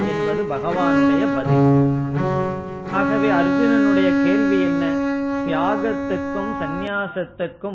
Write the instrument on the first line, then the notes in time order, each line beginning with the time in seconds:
double bass
0.00 G#3
0.75 C#4
1.45 C#3
2.17 F#3
2.91 C#4